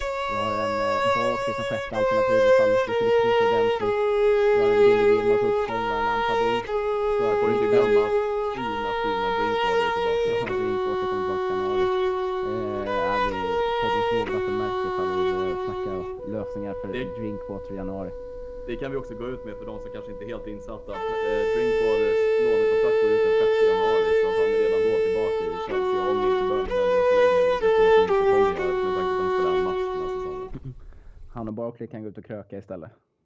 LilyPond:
\new Staff \with { instrumentName = "violin" } { \time 4/4 \tempo 4 = 63 cis''2 c''4 ais'4 | gis'2 ais'4 gis'4~ | gis'4 ais'2 fis'4~ | fis'4. b'8 ais'4 fis'4~ |
fis'4 b'2.~ | b'2 a'2~ | a'2. fis'4 | b'4 a'8 g'8 fis'2 | }